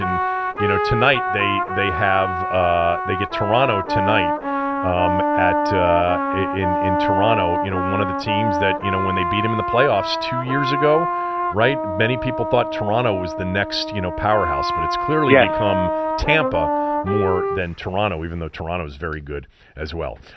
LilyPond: \new Staff \with { instrumentName = "trombone" } { \time 4/4 \tempo 4 = 109 fis'4 gis'4 fis'8 f'8 fis'4~ | fis'2 e'4 d'4 | cis'4 d'2 cis'4 | d'2 cis'4 d'4 |
f'2 e'4 f'4~ | f'4 dis'2.~ | dis'2 f'2 | dis'4. d'16 c'16 d'4 g'4 | }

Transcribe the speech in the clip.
And you know, tonight they they have uh, they get Toronto tonight um, at uh, in in Toronto. You know, one of the teams that you know when they beat him in the playoffs two years ago. Right, many people thought Toronto was the next, you know, powerhouse, but it's clearly Yes. become Tampa more than Toronto, even though Toronto is very good as well.